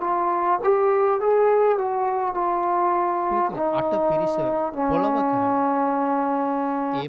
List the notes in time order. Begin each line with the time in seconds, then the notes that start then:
0.00 F4
0.63 G4
1.20 G#4
1.78 F#4
2.34 F4
3.55 D#4
4.72 C#4